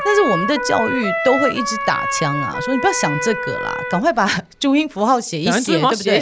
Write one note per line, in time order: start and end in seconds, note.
0.00 0.51 C#5
0.55 1.02 B4
1.02 1.53 E5
1.55 2.53 C#5
2.53 4.05 B4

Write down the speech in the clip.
但是我们的教育都会一直打枪啊，说你不要想这个啦，赶快把注音符号写一写，对不对？